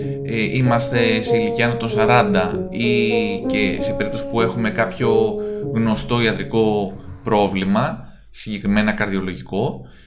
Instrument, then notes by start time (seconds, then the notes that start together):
tuba
0.00 C#3
0.64 C#4
0.93 B3
1.26 A#3
1.89 G#3
2.52 F#3
2.82 G#3
3.10 A#3
3.43 C4
3.77 C#4
4.36 F#3
5.00 G#3
5.62 C#3